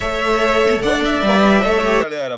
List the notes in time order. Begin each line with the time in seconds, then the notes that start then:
0.00 A3 A4 C#5 E5
0.82 D4 D5 F#5
1.04 E5
1.22 G3 B4
1.64 A3 A4 C#5
1.85 G4